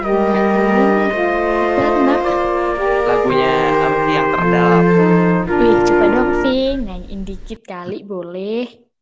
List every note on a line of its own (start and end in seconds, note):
0.00 1.09 G3
0.00 1.12 G4
0.00 1.09 A#4
0.00 2.22 D#5
1.09 2.20 A3
1.09 2.76 F4
1.09 2.73 C5
2.20 3.29 A#3
2.20 3.29 D5
2.75 3.03 G4
2.75 4.39 A#4
3.03 3.27 G#4
3.27 4.37 D#3
3.27 4.36 G4
3.27 5.47 C5
4.37 5.46 F3
4.37 4.92 F4
4.37 5.46 A4
4.94 5.47 D#4
5.46 6.55 A#2
5.46 6.56 D4
5.46 6.55 F4
5.46 6.56 A#4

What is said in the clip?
nggak terlalu ini. Iqbal kenapa? Lagunya apa sih yang terdalam? Wih, coba dong, Vin. Nyanyiin dikit kali, boleh.